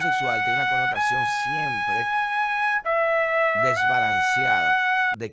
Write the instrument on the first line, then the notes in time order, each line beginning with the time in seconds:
trumpet
0.00 F#5
0.95 G#5
2.84 E5
3.76 F#5